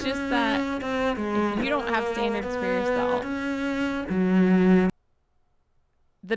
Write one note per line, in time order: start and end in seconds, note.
0.00 0.81 C#4
0.81 1.16 C4
1.16 1.57 G#3
1.62 2.42 A#3
2.42 3.22 B3
3.22 4.04 C#4
4.09 4.90 F#3